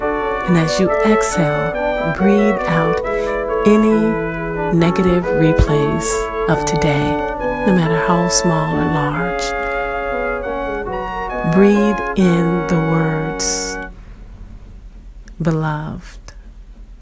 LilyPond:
<<
  \new Staff \with { instrumentName = "trumpet" } { \time 4/4 \tempo 4 = 138 d''2 e''4 fis''4 | g''4 fis''8 e''8 d''4 e''8 d''8 | cis''4 b'2 a'4 | b'4 cis''2 fis''4~ |
fis''4 gis''4 a''2~ | a''4 f''2. | fis''4 ais''4 gis''2 | fis''1 | }
  \new Staff \with { instrumentName = "horn" } { \time 4/4 a'4 b'8 d''4 cis''8 d''4~ | d''4 cis''4 b'2~ | b'8 a'4. gis'4 fis'4 | e'2 a'2~ |
a'4 b'4 cis''2 | a'8 b'8 cis''2.~ | cis''4 b'8 ais'8 dis''4 cis''8 gis'8 | ais'1 | }
  \new Staff \with { instrumentName = "trombone" } { \time 4/4 fis'2 a'2 | d'8 e'8 fis'2 e'4~ | e'2~ e'8 d'8 cis'4 | b4 a4 e'4 d'4~ |
d'2 e'2 | fis'4 gis'2. | cis'4 fis'2 f'4 | cis'1 | }
  \new Staff \with { instrumentName = "tuba" } { \time 4/4 d'8 cis'8 b4 a4 d'8 cis'8 | b4 ais4 b8 a8 gis4 | a4 e2 fis4 | gis4 a2 d4 |
d'8 cis'8 b4 a2 | d'4 cis'2~ cis'16 b8. | ais8 gis8 fis4 b4 cis'4 | fis1 | }
>>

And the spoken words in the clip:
And as you exhale, breathe out any negative replays of today, no matter how small or large. Breathe in the words, beloved.